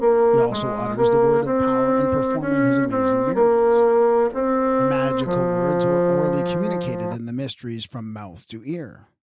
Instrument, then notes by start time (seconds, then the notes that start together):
bassoon
0.00 A#3
0.51 G#3
0.96 A#3
1.45 C4
2.40 C#4
2.90 C4
3.34 A#3
4.33 C4
5.25 F3